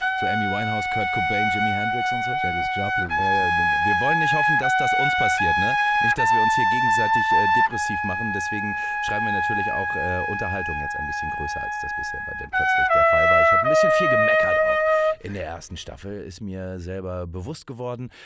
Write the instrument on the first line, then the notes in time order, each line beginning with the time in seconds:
trumpet
0.00 F#5
3.08 G#5
4.62 F#5
5.37 G#5
6.17 A5
7.69 G#5
12.52 F#5
12.89 E5
13.64 D#5